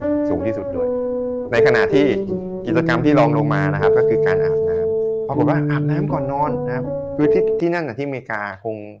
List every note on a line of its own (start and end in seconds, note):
0.00 0.38 D4
0.38 0.74 C#4
0.74 1.50 B3
1.55 1.89 A3
1.89 2.27 G3
2.28 2.66 F#3
2.67 3.01 E3
3.01 3.77 D3
3.79 5.31 A3
5.33 6.09 D3
6.09 6.46 C#4
6.46 6.84 B3
6.84 7.22 C#4
7.22 7.60 A3